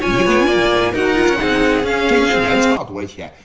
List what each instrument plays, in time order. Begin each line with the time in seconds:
0.00 cello C#4, viola F4, violin C#5 G#5
0.25 cello B3
0.45 cello A#3, violin D5
0.92 cello D#4, viola F#4, violin A#4 F#5
1.14 viola F4
1.28 cello C#4
1.36 cello C4, viola D#4, violin G#4
1.83 cello C#4, viola C#4, violin F5
2.30 viola C4, cello C4